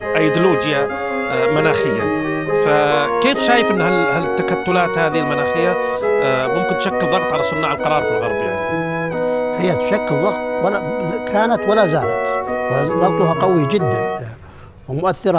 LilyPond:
<<
  \new Staff \with { instrumentName = "trumpet" } { \time 4/4 \tempo 4 = 135 dis''2 f''2 | dis''2~ dis''8 cis''4 dis''8~ | dis''8 f''4 fis''2 dis''8~ | dis''4. e''4 fis''4 dis''8~ |
dis''8 e''4 fis''4 gis''4.~ | gis''8 fis''2.~ fis''8~ | fis''2 dis''4 e''4 | dis''4 cis''2 dis''4 | }
  \new Staff \with { instrumentName = "horn" } { \time 4/4 c''2 cis''2~ | cis''4. c''4 ais'4 gis'8~ | gis'4. fis'4 ais'4 b'8~ | b'2~ b'8 cis''4 b'8~ |
b'4 ais'8 b'2~ b'8~ | b'1~ | b'2. cis''4 | b'2 ais'8 gis'8 ais'4 | }
  \new Staff \with { instrumentName = "trombone" } { \time 4/4 gis'2. ais'4~ | ais'8 gis'8 g'8 gis'4 f'4 dis'8~ | dis'8 cis'2 fis'4.~ | fis'4. gis'4 fis'4.~ |
fis'8 e'4 dis'4 e'4.~ | e'8 dis'2.~ dis'8~ | dis'2 gis'4 fis'4~ | fis'4 gis'4 e'4 fis'4 | }
  \new Staff \with { instrumentName = "tuba" } { \time 4/4 gis2 cis'8 c'8 ais8 gis8 | g8 dis4 gis4 ais4 c'8~ | c'8 cis'4 ais4 fis4 b8~ | b8 ais4 gis4 ais4 b8~ |
b8 cis'4 b8 a8 gis8 fis8 e8~ | e8 b2.~ b8~ | b2. ais4 | b4 e4 cis4 fis4 | }
>>